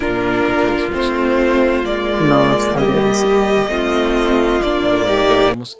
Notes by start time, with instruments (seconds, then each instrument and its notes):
0.00 cello A#3, viola D4, violin F4 A#4
0.92 cello A3, viola C4, violin C5
1.83 cello G#3, viola A#3, violin D5
2.75 cello G3, violin G4 D#5
3.67 cello A3, viola C4, violin F4
4.61 cello A#3, viola D4, violin D5
5.05 viola D#4, violin G4